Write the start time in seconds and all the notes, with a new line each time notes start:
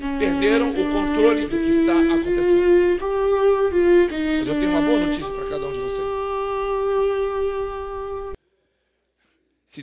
0.00 C#4
0.75 D4
1.50 E4
2.24 F4
3.00 G4
3.71 F4
4.10 D#4
4.45 D4
5.20 G4